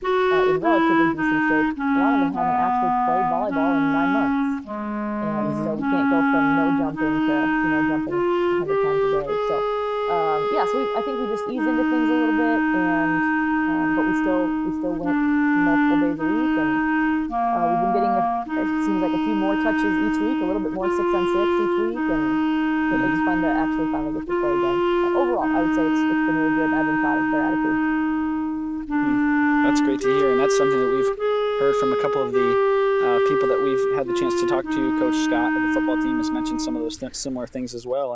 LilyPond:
\new Staff \with { instrumentName = "clarinet" } { \time 4/4 \tempo 4 = 52 fis'8 e'8 dis'8 cis'8 b4 cis'4 | gis4 cis'4 dis'4 f'8 g'8 | gis'2 dis'2~ | dis'4 d'4 dis'4 ais4 |
dis'2 f'4 dis'4~ | dis'4 f'4 dis'2~ | dis'4 d'4 g'4 gis'4 | g'4. f'8 dis'2 | }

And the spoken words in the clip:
uh, in relatively decent shape, a lot of them haven't actually played volleyball in nine months, and mm-hmm. so we can't go from no jumping to you know jumping a hundred times a day. So um, yeah, so we, I think we just ease into things a little bit and, um, but we still, we still went multiple days a week and, uh, we've been getting, a, it seems like a few more touches each week, a little bit more six on six each week. And mm-hmm. it's fun to actually finally get to play again. Uh, overall, I would say it's, it's been really good. I've been proud of their attitudes. Hmm. That's great to hear. And that's something that we've heard from a couple of the, uh, people that we've had the chance to talk to. Coach Scott of the football team has mentioned some of those th- similar things as well.